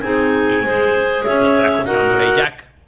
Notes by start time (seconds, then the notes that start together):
0.00 C4 D#4 G#4 G#5
0.62 G#3 G#4 C5
1.23 C#4 C#5 E5
1.85 D#4 F#4 A#4 F#5